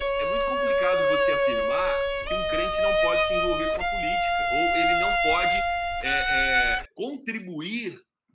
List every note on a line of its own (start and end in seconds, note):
0.00 2.26 C#5
2.26 3.78 D#5
3.79 6.04 F5
6.04 6.80 F#5